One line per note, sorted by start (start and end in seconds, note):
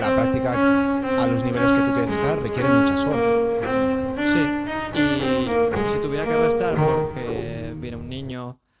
0.00 0.52 C4
0.52 1.02 C#4
1.02 1.55 C4
1.55 2.07 C#4
2.08 2.60 G#3
2.60 3.11 C#4
3.11 3.63 A#3
3.65 4.17 C4
4.17 4.66 D4
4.66 4.93 D#4
4.95 5.21 D4
5.23 5.46 C4
5.46 5.72 A#3
5.74 6.23 G#3
6.23 6.76 A#3
6.76 7.29 D#3